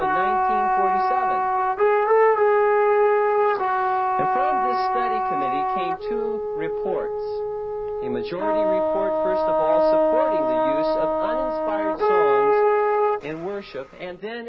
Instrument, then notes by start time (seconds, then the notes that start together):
trombone
0.00 F#4
1.77 G#4
2.06 A4
2.37 G#4
3.58 F#4
5.98 G#4
8.38 D#4
11.99 G#4